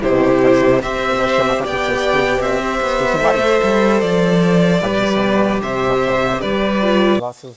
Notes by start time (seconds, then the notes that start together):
0.00 C3 E4 G4 C5
0.82 C4 G4 C5 E5
1.63 B3 D5 G5
2.39 C4 C5 E5
2.82 B3
3.19 A3 A4
3.63 G3
4.00 F3 D5
4.81 G3 G4 B4
5.62 C3 C5 E5
6.40 G3 B4 D5
6.82 F4